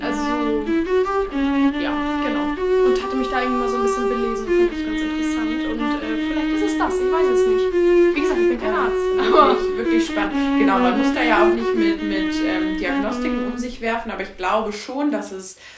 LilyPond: \new Staff \with { instrumentName = "viola" } { \time 4/4 \tempo 4 = 140 d'4. e'8 fis'8 g'8 cis'4 | d'2 fis'4 g'4~ | g'2~ g'8 f'8 dis'4~ | dis'4. d'8 dis'2 |
fis'2 f'4 fis'8 f'8 | fis'2. e'8 dis'8 | cis'4 b8 cis'8 dis'8 f'8 fis'8 e'8 | dis'2 cis'8 b4. | }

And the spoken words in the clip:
Also so, ja, genau. Und hatte mich da irgendwie mal so ein bisschen belesen und fand das ganz interessant. Und äh, vielleicht ist es das, ich weiß es nicht. Wie gesagt, ich bin kein ja, Arzt. Wirklich, wirklich spannend. Genau, man muss da ja auch nicht mit, mit ähm, Diagnostiken um sich werfen, aber ich glaube schon, dass es,